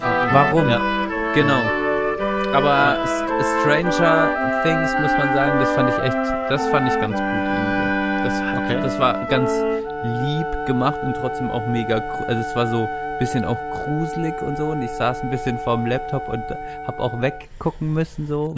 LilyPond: <<
  \new Staff \with { instrumentName = "flute" } { \time 4/4 \tempo 4 = 110 e''4 b'4 cis''4 d''4~ | d''4 e''4 c''4 d''4 | e''4 g''4 d''4 e''4 | fis''4 g''2. |
e''2 fis''2~ | fis''1~ | fis''1~ | fis''1 | }
  \new Staff \with { instrumentName = "oboe" } { \time 4/4 g'8 a'8 b'4 a'2 | b'2 a'4 g'4~ | g'1 | a'4 b'2.~ |
b'4 a'2.~ | a'1~ | a'1~ | a'1 | }
  \new Staff \with { instrumentName = "clarinet" } { \time 4/4 b4 e'2 fis'4 | g'4 e'2 d'4 | c'4 d'2 c'4~ | c'4 d'2.~ |
d'4 cis'4 d'2~ | d'1~ | d'1~ | d'1 | }
  \new Staff \with { instrumentName = "bassoon" } { \time 4/4 e8 fis8 g4 a4 d4 | g4 gis4 a4 b4 | c'2 b4 c'4 | a4 g2.~ |
g4 a4 d2~ | d1~ | d1~ | d1 | }
>>